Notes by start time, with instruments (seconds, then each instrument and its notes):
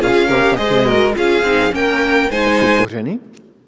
0.00 cello C#4, viola F4, violin G#4 F5
0.27 viola G4, violin A#4
0.55 cello G#3, viola G#4, violin C5 D#5
0.85 viola F#4, violin A#4
1.14 cello C#4, viola F4, violin G#4 F5
1.42 cello C4, viola D#4
1.71 cello A#3, viola C#4, violin A#4 G5
2.30 cello G#3, viola D#4, violin C5 G#5